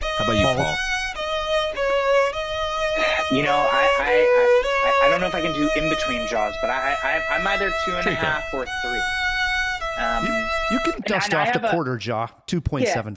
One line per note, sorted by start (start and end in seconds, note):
0.01 0.56 D#5
0.56 1.14 F#5
1.15 1.72 D#5
1.75 2.32 C#5
2.32 3.45 D#5
3.45 4.03 C#5
4.05 4.63 B4
4.63 5.18 C#5
5.18 6.34 D#5
6.35 8.65 E5
8.65 9.80 F#5
9.80 10.95 E5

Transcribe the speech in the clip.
How about you, Paul? You know, I I I, I don't know if I can do in between jaws, but I, I I'm either two and a can. half or three. Um, You can dust I off the have a- quarter jaw, two point yeah, seven